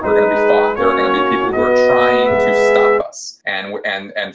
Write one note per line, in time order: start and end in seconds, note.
0.00 0.77 G#3
0.00 0.75 D#4
0.00 0.77 G#4
0.00 0.75 B4
0.75 1.52 A#3
0.75 1.51 C#4
0.75 2.26 F#4
0.75 1.50 C#5
1.52 3.01 B3
1.52 2.30 B3
1.52 2.25 D#5
2.25 3.01 G#3
2.25 3.01 G#4
2.25 3.00 E5